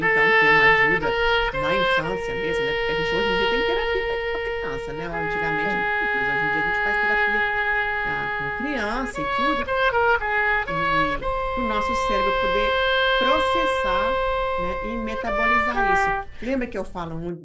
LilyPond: \new Staff \with { instrumentName = "oboe" } { \time 4/4 \tempo 4 = 118 a'2 ais'4 c''4 | ais'1~ | ais'2 gis'2~ | gis'1~ |
gis'2 cis''4 c''8 ais'8 | gis'4 cis''4 c''2~ | c''1~ | c''2 d''4 g'4 | }